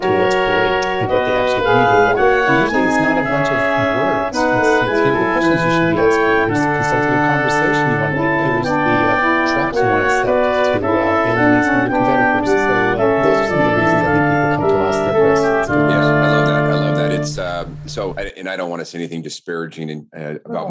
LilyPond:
<<
  \new Staff \with { instrumentName = "clarinet" } { \time 4/4 \tempo 4 = 111 cis''2 dis''4 f''4 | fis''4 gis''4 e''2 | fis''4 gis''2 g''4 | fis''2. a''4 |
g''2 fis''4 d''4 | e''4 fis''4 g''4 fis''4 | e''4 d''8 e''8 f''4 e''4~ | e''4 d''2. | }
  \new Staff \with { instrumentName = "oboe" } { \time 4/4 ais'2 b'2 | cis''4 gis'2. | b'4. a'8 b'4 cis''4 | a'1 |
d''2 cis''4 b'4 | a'2 g'4 d''4 | a'2. ais'4 | a'8 g'8 f'2. | }
  \new Staff \with { instrumentName = "saxophone" } { \time 4/4 fis'2. gis'4 | fis'8 e'8 dis'4 cis'2 | dis'4 e'2. | d'2. e'4 |
d'4 e'4 fis'2 | e'4 d'8 cis'8 d'2 | cis'4 d'2. | cis'4 a2. | }
  \new Staff \with { instrumentName = "tuba" } { \time 4/4 fis2 b4 ais8 gis8 | ais4 c'4 cis'2 | b8 a8 gis8 fis8 e4 a4 | d2. cis'4 |
b2 ais4 b4 | cis'4 d'4 b4 g4 | a8 g8 f8 e8 d4 g4 | a4 d2. | }
>>